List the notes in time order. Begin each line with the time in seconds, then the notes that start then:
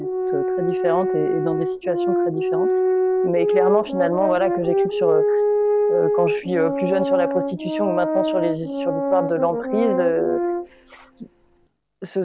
0.00 F#4
1.83 F4
2.32 F#4
3.33 G#4
3.86 C#4
4.10 D#4
4.36 F4
4.63 G4
4.88 G#4
6.43 C#4
7.56 D#4
8.62 C#4
9.34 C4
9.49 A#3
9.61 C4
10.15 F4